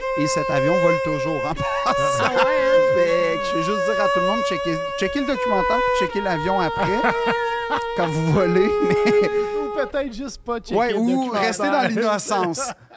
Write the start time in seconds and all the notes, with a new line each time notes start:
0.00 C5
1.56 C#5
2.31 C5
3.08 C#5
5.33 B4
6.09 A#4
8.38 G#4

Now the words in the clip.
et cet avion vole toujours en passant. Ah ouais, hein? Fait que je vais juste dire à tout le monde, checker, checker le documentaire puis checker l'avion après. quand vous volez, mais Ou peut-être juste pas checker ouais, ou rester dans l'innocence.